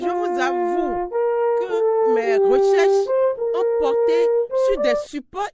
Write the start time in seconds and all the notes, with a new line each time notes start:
0.01 F4
1.11 A#4
1.69 A4
2.23 G4
3.06 C5
3.37 A#4
4.49 C5
4.76 D5